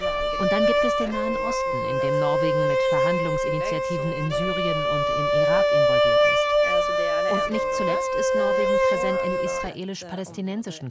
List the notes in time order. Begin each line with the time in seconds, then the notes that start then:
0.00 D5
1.11 C5
4.30 D5
7.51 C5